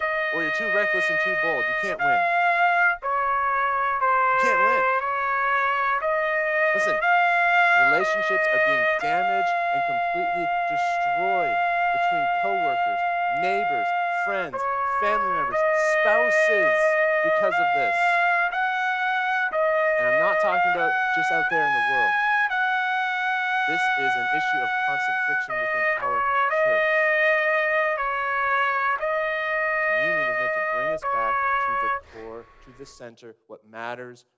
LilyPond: \new Staff \with { instrumentName = "trumpet" } { \time 4/4 \tempo 4 = 60 dis''2 f''4 cis''4 | c''4 cis''4 dis''4 f''4 | dis''4 f''2.~ | f''2~ f''8 cis''4 dis''8~ |
dis''4. f''4 fis''4 dis''8~ | dis''8 f''16 fis''8. gis''4 fis''4.~ | fis''4. dis''8 cis''8 dis''4. | cis''4 dis''2 cis''4 | }